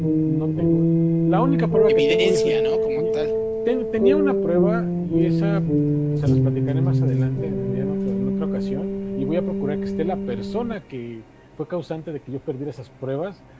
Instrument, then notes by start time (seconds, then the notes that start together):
tuba
0.00 D#3
0.58 E3
1.70 A3
4.00 G3
4.53 F3
5.10 E3
5.66 D3
6.25 C3
7.36 G3